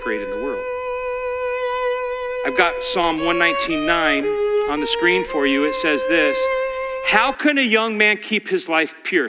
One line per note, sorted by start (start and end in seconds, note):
0.00 3.16 B4
3.17 3.68 C#5
3.68 4.21 D#5
4.21 4.74 G#4
4.75 5.27 A#4
5.27 7.35 C5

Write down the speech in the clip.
great in the world. I've got Psalm 119.9 on the screen for you. It says this How can a young man keep his life pure?